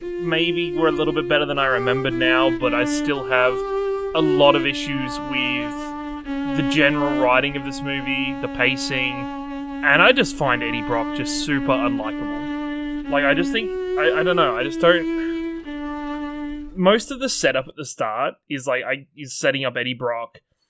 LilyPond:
\new Staff \with { instrumentName = "viola" } { \time 4/4 \tempo 4 = 115 f'2. g'4 | e'4 d'4 g'2 | fis'8 e'8 d'2. | cis'4 d'4 cis'2~ |
cis'1 | d'2 cis'4 d'4~ | d'4 cis'4 fis'2 | e'2 d'2 | }